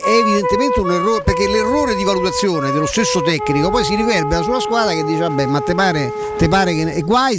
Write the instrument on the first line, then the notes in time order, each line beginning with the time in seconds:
saxophone
0.00 C#5
0.40 B4
0.81 C#5
1.24 B4
2.50 C#5
2.94 B4
3.34 G#4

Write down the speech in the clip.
è evidentemente un errore, perché l'errore di valutazione dello stesso tecnico, poi si riverbera sulla squadra che dice vabbè ma te pare, te pare che... E guai